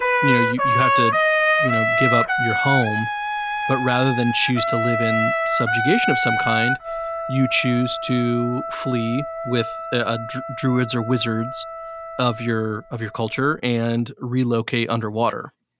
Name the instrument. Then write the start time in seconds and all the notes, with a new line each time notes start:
trumpet
0.00 B4
0.58 C#5
1.12 D#5
1.68 E5
2.27 F#5
2.83 G#5
4.55 E5
5.66 F#5
6.78 E5